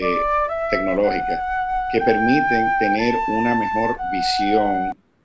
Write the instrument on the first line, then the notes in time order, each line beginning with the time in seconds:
flute
0.00 D5
0.48 E5
1.02 F#5
1.99 G5
2.97 A5
3.96 F#5